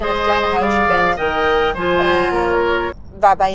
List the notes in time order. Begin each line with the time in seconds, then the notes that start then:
0.00 G#3 G#4 C5 D#5
0.59 G3 D5 F5
0.87 F3
1.16 D#3 A#4 D#5 G5
1.73 F3 F4 C5 G#5
2.30 A#3 A#4 C#5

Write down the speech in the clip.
in het kleine huisje bent. waarbij